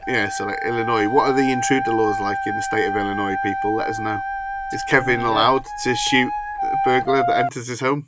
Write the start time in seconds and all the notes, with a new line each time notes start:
0.00 G5
5.63 G#5
6.57 G5
7.05 F5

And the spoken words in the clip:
Yeah, so like Illinois. What are the intruder laws like in the state of Illinois, people? Let us know. Is Kevin oh, yeah. allowed to shoot a burglar that enters his home?